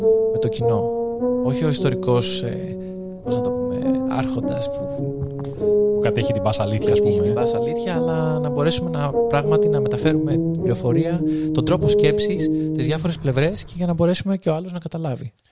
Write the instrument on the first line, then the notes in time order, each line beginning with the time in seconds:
tuba
0.00 A3
0.60 A#3
1.19 B3
1.77 F#3
3.26 B3
3.82 C4
4.43 C#4
4.97 C#3
5.59 G#3
6.20 C#4
6.80 G#3
7.38 A#3
7.93 B3
9.13 A#3
9.42 G#3
10.01 D#3
10.28 E3
10.60 F#3
10.89 E3
11.17 D#3
11.80 G#3
12.35 D#3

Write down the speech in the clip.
με το κοινό. Όχι ο ιστορικός, ε, πώς να το πούμε, άρχοντας που, που κατέχει την πάσα αλήθεια, ας πούμε. την πάσα αλήθεια, αλλά να μπορέσουμε να πράγματι να μεταφέρουμε την πληροφορία, τον τρόπο σκέψης, τις διάφορες πλευρές και για να μπορέσουμε και ο άλλος να καταλάβει.